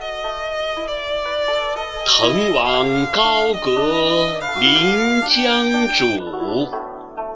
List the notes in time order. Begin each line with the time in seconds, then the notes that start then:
0.00 D#5
0.87 D5
1.76 D#5
2.65 F5
3.53 D#5
4.40 F5
5.29 G5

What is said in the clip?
滕王高阁临江渚，